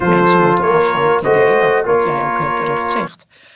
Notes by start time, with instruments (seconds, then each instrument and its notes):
0.00 tuba F3, trombone F4, horn A4, trumpet C5
0.61 tuba A#3, horn A#4, trumpet C#5
1.22 tuba A3, trombone F#4, horn C5, trumpet D#5
1.84 tuba A#3, trombone F4, horn A#4, trumpet C#5